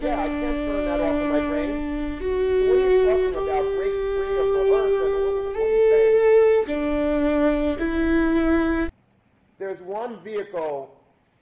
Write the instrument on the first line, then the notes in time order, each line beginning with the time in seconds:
viola
0.01 D4
2.20 F#4
3.34 G4
5.55 A4
6.66 D4
7.78 E4